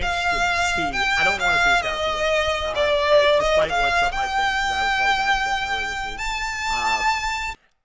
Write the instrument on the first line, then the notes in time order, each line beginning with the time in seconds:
violin
0.01 F5
0.92 G5
1.39 F5
1.82 D#5
2.75 D5
3.40 D#5
3.69 F5
4.11 G5
6.17 A5